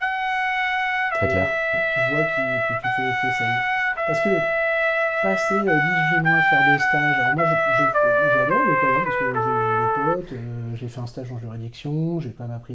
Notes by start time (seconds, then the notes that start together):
0.00 F#5
1.11 E5
2.83 F#5
3.96 E5
5.66 F#5
6.24 G5
6.78 F#5
7.37 E5
7.93 D5
8.50 C5
9.05 B4
9.34 A4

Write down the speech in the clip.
Très clair. là, tu vois qui, et puis tu fais, t'essayes. Parce que passer euh, 18 mois à faire des stages, alors moi j'ai adoré l'école, hein, parce que j'ai des potes, euh, j'ai fait un stage en juridiction, j'ai quand même appris